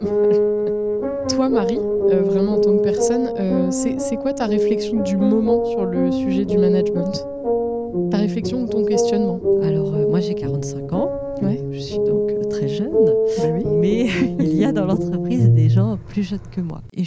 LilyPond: \new Staff \with { instrumentName = "tuba" } { \time 4/4 \tempo 4 = 121 gis2 cis'8 c'8 ais8 gis8 | g4 gis4 ais4 c'4 | cis'4 gis4 cis'8 c'8 ais4 | c'4 gis4 cis'4 ais4 |
f4 fis8 gis8 ais4 g4 | gis4 cis4 cis'4 cis4 | gis2 a4 ais8 gis8 | fis8 f8 dis4 f4 ais,4 | }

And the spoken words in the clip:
mal. Toi, Marie, euh, vraiment en tant que personne, euh, c'est quoi ta réflexion du moment sur le sujet du management? Ta réflexion ou ton questionnement? Alors, euh, moi, j'ai 45 ans. Ouais. Je suis donc très jeune. Ben oui. Mais il y a dans l'entreprise des gens plus jeunes que moi. Et